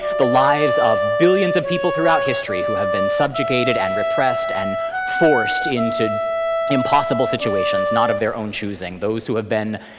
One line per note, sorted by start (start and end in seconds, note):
0.00 1.63 D5
1.63 2.45 C#5
2.46 3.28 D5
3.32 4.91 E5
4.91 5.73 F#5
5.74 7.39 E5
7.39 8.21 D5